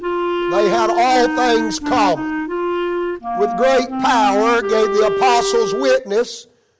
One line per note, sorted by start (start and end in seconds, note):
0.00 1.05 F4
1.05 1.76 D#4
1.81 2.13 D4
2.13 2.47 D#4
2.47 3.18 F4
3.20 3.87 A#3
3.87 4.57 C4
4.59 5.99 G4